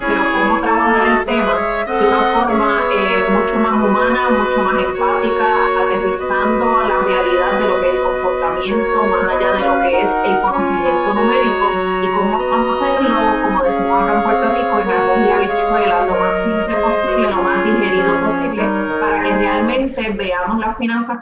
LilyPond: <<
  \new Staff \with { instrumentName = "flute" } { \time 4/4 \tempo 4 = 97 cis''4. dis''8 e''4 fis''4 | e''2 dis''2 | cis''2 dis''2~ | dis''2 cis''4 dis''8 f''8 |
fis''4 gis''4 ais''2~ | ais''4 gis''4 f''2 | fis''4 f''4 dis''2 | cis''2. c''4 | }
  \new Staff \with { instrumentName = "oboe" } { \time 4/4 gis'4 a'4 b'8 cis''8 dis''4 | cis''2 b'2 | cis''2 b'2~ | b'2 cis''4 b'4 |
ais'4 cis''2. | dis''2 cis''2~ | cis''2. c''4 | gis'2 ais'4 gis'4 | }
  \new Staff \with { instrumentName = "clarinet" } { \time 4/4 e'4. fis'8 gis'4 a'4 | gis'4 fis'2.~ | fis'1~ | fis'1~ |
fis'4 f'4 fis'2~ | fis'4 dis'4 gis'2 | fis'4 gis'4 ais'4 gis'8 fis'8 | f'4 cis'4 dis'2 | }
  \new Staff \with { instrumentName = "bassoon" } { \time 4/4 cis'8 b8 a4 gis4 c'4 | cis'8 b8 ais4 b2 | ais2 b2~ | b2 ais4 b8 cis'8 |
dis'4 cis'8 b8 ais8 gis8 fis4 | b4 c'4 cis'4 c'4 | ais4 gis4 fis4 gis4 | cis4 f4 g8 dis8 gis4 | }
>>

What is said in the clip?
pero cómo trabajar el tema de una forma eh, mucho más humana, mucho más empática, aterrizando a la realidad de lo que es el comportamiento, más allá de lo que es el conocimiento numérico, y cómo hacerlo, como decimos acá en Puerto Rico, en arroz y habichuelas, lo más simple posible, lo más digerido posible, para que realmente veamos las finanzas